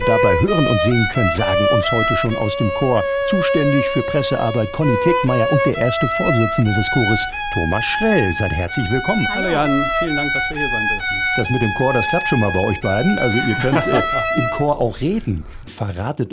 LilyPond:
\new Staff \with { instrumentName = "violin" } { \time 4/4 \tempo 4 = 131 b'4 dis''4 fis''8 e''8 d''4 | e''4 cis''2.~ | cis''2~ cis''8 b'4 cis''8~ | cis''8 e''2 fis''4. |
gis''2. fis''4~ | fis''4 e''4 fis''4 gis''4 | fis''4 gis''2. | fis''2 e''2 | }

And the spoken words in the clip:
dabei hören und sehen können, sagen uns heute schon aus dem Chor. Zuständig für Pressearbeit Conny Tegtmeier und der erste Vorsitzende des Chores, Thomas Schrell. Seid herzlich willkommen. Hallo Jan, vielen Dank, dass wir hier sein dürfen. Das mit dem Chor, das klappt schon mal bei euch beiden. Also ihr könnt äh, im Chor auch reden. Verratet